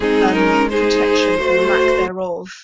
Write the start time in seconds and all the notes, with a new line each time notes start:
0.00 G#3 C4 D#4 G#4
0.33 C#4 A#4
0.69 D#4 G#4 C5
1.38 A3 F#4 C5